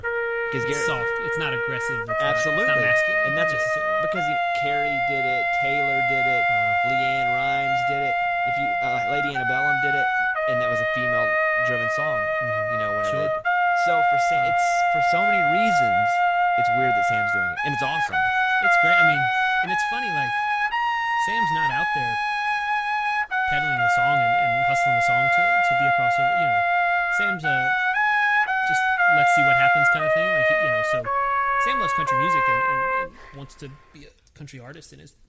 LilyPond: \new Staff \with { instrumentName = "trumpet" } { \time 4/4 \tempo 4 = 58 ais'2 dis''2 | f''1~ | f''4 fis''4 dis''2~ | dis''4 f''2.~ |
f''4 gis''8 fis''8 f''8 fis''8 gis''4 | ais''4 gis''4. fis''8 f''4~ | f''2~ f''8 fis''8 gis''8 fis''8 | f''4 dis''4 cis''4 c''4 | }